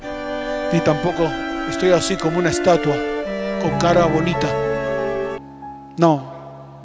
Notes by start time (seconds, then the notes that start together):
0.00 B3 D4 D5 G5
1.10 C#4 E4 E5
2.16 D4 F4 F5
2.71 A4 D5
3.24 G3 A#4 E5
3.80 E4
4.32 A3 A4 C#5
4.85 G4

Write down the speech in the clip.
ni tampoco estoy así como una estatua con cara bonita. No,